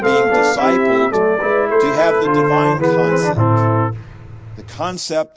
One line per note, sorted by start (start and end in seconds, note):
0.00 0.29 A3
0.00 0.28 C4
0.00 0.58 A4
0.00 0.57 F5
0.28 0.59 B3
0.28 0.56 D4
0.57 1.12 C4
0.57 1.10 E4
0.57 1.11 G4
0.57 1.11 E5
1.10 1.40 F#3
1.10 1.38 A3
1.10 1.39 A4
1.10 1.67 D5
1.40 1.70 G#3
1.40 2.24 E4
1.40 1.68 B4
1.69 2.24 A3
1.69 2.79 A4
1.69 1.96 C5
1.96 2.24 B4
2.24 2.78 D3
2.24 2.50 F4
2.24 2.80 C5
2.50 2.78 D4
2.78 3.33 E3
2.78 3.08 B3
2.78 3.34 G#4
2.78 3.36 B4
3.08 3.22 C4
3.22 3.36 D4
3.35 3.90 A2
3.35 3.92 C4
3.35 3.92 E4
3.35 3.94 A4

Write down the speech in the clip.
being discipled to have the divine concept. The concept